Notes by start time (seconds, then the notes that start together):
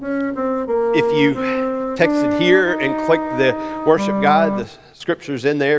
0.00 C#4
0.35 C4
0.67 A#3
1.32 C4
2.00 D4
2.63 D#4
3.96 G3